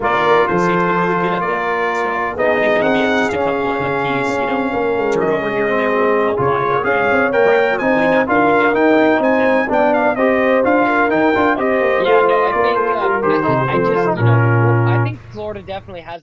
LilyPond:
<<
  \new Staff \with { instrumentName = "trumpet" } { \time 4/4 \tempo 4 = 127 d''4 c''2 d''4~ | d''4 dis''4 fis''4 f''4~ | f''2. dis''4~ | dis''4. cis''4 f''4 g''8~ |
g''8 gis''4 f''4 g''4 gis''8~ | gis''8 g''8 f''8 dis''4 f''4 g''8~ | g''8 dis''4 f''8 dis''8 d''8 c''8 ais'8 | c''2 ais'2 | }
  \new Staff \with { instrumentName = "horn" } { \time 4/4 ais'4 a'2 ais'4~ | ais'4 gis'2.~ | gis'2 ais'4. gis'8~ | gis'2~ gis'8 cis''4.~ |
cis''8 c''4 ais'2 c''8~ | c''8 d''4 c''4. ais'4~ | ais'8 c''2 ais'8 a'8 ais'8~ | ais'8 a'16 g'16 a'4 f'2 | }
  \new Staff \with { instrumentName = "trombone" } { \time 4/4 f'1~ | f'4 dis'2 cis'4~ | cis'1 | c'4. f'4 gis'4 ais'8~ |
ais'8 dis'4 f'4 dis'4.~ | dis'8 d'4 g'4 f'4 dis'8 | f'8 g'4 f'2~ f'8 | g'8 dis'8 c'8 f'16 dis'16 cis'2 | }
  \new Staff \with { instrumentName = "tuba" } { \time 4/4 ais4 f2 ais4~ | ais4 b4 c'4 cis'4 | cis4 cis'8 c'8 ais8 gis8 fis8 gis8~ | gis4. cis4 cis'8 c'8 ais8~ |
ais8 c'4 d'4 dis'4 c'8~ | c'8 b4 c'4 d'4 dis'8 | d'8 c'8 ais8 a4 ais4 g8 | dis8 c8 f4 ais,2 | }
>>